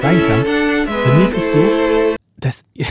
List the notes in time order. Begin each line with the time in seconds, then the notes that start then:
0.00 C#4 E4 A4 E5
0.45 D4 F#5
0.86 G#3 B4 E5
0.93 B3
1.31 A3 E4 A4 C5